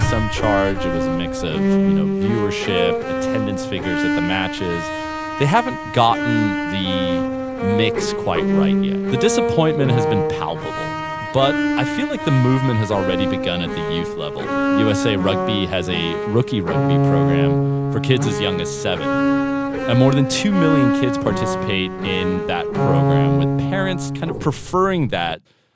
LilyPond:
\new Staff \with { instrumentName = "double bass" } { \time 4/4 \tempo 4 = 79 dis'8 d'8 c'4 g4 gis8 ais8 | c'4 d'4 dis'2 | d'4 c'4 ais8 gis8 g4 | ais4 dis4 dis'4 d'4 |
dis'4 c'4 gis4 cis'4 | fis4 gis4 cis2 | gis4 cis'4 c'4 cis'4 | fis4 gis4 cis2 | }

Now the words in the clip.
some charge. It was a mix of, you know, viewership, attendance figures at the matches. They haven't gotten the mix quite right yet. The disappointment has been palpable. But I feel like the movement has already begun at the youth level. USA Rugby has a rookie rugby program for kids as young as seven. And more than 2 million kids participate in that program, with parents kind of preferring that